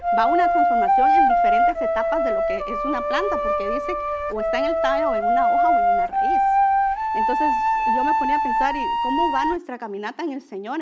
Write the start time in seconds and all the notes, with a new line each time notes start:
0.00 F5
0.86 G5
1.29 F5
1.74 E5
2.58 D5
4.34 E5
5.20 F5
6.09 G5
6.95 A5
8.67 A#5